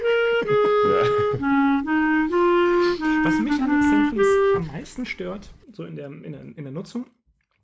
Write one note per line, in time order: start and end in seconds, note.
0.00 0.44 A#4
0.44 1.37 G#4
1.37 1.83 C#4
1.83 2.28 D#4
2.28 2.97 F4
2.97 3.43 D#4
3.45 3.57 D4
3.57 3.65 C4
3.65 4.12 D4
4.15 4.61 G4